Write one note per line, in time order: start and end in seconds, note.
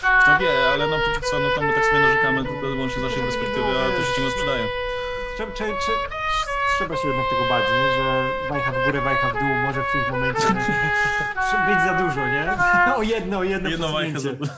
0.02 0.39 F#4
0.39 0.78 B4
0.78 1.18 A#4
1.21 1.59 B4
1.59 2.40 A4
2.43 5.67 B4
5.67 6.08 C#5
6.10 6.46 D#5
6.46 6.87 C#5
6.91 8.52 C5
8.52 8.71 C#5
8.71 8.92 C5
8.94 9.34 C#5
9.34 9.73 G#4
9.73 10.12 C#5
10.12 10.32 B4
10.33 10.54 A4
10.54 11.35 G#4
11.35 12.15 F#4
12.15 12.45 G#4
12.45 12.55 F#4
12.57 12.97 F4